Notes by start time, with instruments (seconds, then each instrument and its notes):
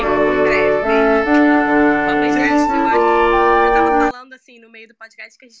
0.00 bassoon D3, clarinet F#4, oboe A4, flute D5
0.81 bassoon A3, clarinet C#4, flute E5
1.24 bassoon D4, clarinet D4, flute F#5
1.65 bassoon D3
2.46 bassoon D4, flute A5
2.67 bassoon C#4, clarinet E4
2.90 bassoon A#3, clarinet F4, oboe D5
3.31 flute G5
3.73 clarinet E4
3.89 clarinet D4